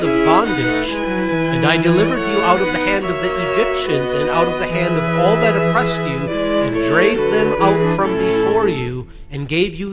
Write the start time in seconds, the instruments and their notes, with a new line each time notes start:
0.00 cello C#4, viola E4, violin G#4 E5
0.42 viola D#4, violin B4 F#5
0.48 cello B3
0.66 cello A3
0.84 viola E4, violin G#5
0.90 cello G#3
1.07 cello F#3
1.31 cello E3
1.96 violin C#5
2.06 violin D#5
2.13 cello A3, violin C#5 F#5
2.55 cello B3, viola D#4, violin B4
2.99 cello A#3, viola F#4, violin C#5 E5
3.83 cello B3, violin B4 D#5
4.69 cello E3, viola G#4, violin E5
6.27 cello G#3, viola E4, violin D5
6.72 cello A3, violin A4 C#5
7.14 cello D3, viola F#4, violin B4
7.57 cello E3, viola E4, violin G#4
7.81 viola D4
7.98 cello A2, viola C#4, violin E4 A4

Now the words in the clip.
of bondage and I delivered you out of the hand of the Egyptians and out of the hand of all that oppressed you, and drave them out from before you, and gave you